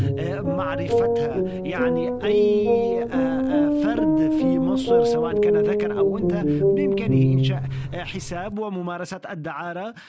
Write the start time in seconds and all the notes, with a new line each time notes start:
0.00 C#3
0.44 C#4
0.89 A#3
1.34 F#3
1.77 B3
2.22 G#3
2.65 A#3
3.13 C4
3.50 D4
3.96 D#4
4.39 C4
4.87 A#3
5.30 G#3
5.95 G3
6.21 F3
6.40 D3
6.59 G3
7.07 C3